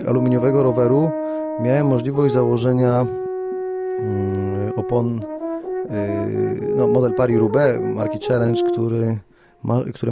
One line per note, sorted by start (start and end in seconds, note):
0.00 2.11 D#4
2.11 2.56 G#4
2.56 5.14 F#4
5.18 5.39 D#4
5.39 5.62 E4
5.64 5.87 F#4
5.88 6.06 D#4
6.06 6.30 E4
6.34 6.57 F#4
6.58 7.03 G#4
7.03 7.27 F#4
7.29 7.49 G#4
7.49 7.73 A4
7.74 7.96 F#4
7.96 8.20 D#4
8.21 8.33 G#4
8.36 8.43 F#4
8.43 8.90 F4